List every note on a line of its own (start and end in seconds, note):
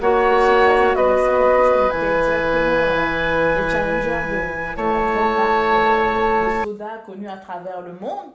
0.00 0.95 A#3
0.00 1.89 F#4
0.00 0.97 C#5
0.00 0.95 F#5
0.95 1.90 B3
0.95 4.76 B4
0.95 1.90 D#5
1.89 4.76 E3
1.89 6.64 E4
1.89 4.75 G#5
4.76 6.64 A3
4.76 6.64 C#5
4.76 6.64 A5